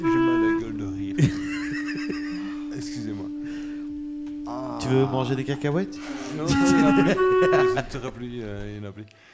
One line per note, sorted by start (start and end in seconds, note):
0.00 0.61 E4
0.61 6.47 D4
6.47 7.09 C#4
7.14 7.76 F#4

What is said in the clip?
J'ai mal à la gueule de rire. Excusez-moi. Tu veux manger des cacahuètes? Non, ça, il n'y en a plus, euh, il n'y en a plus.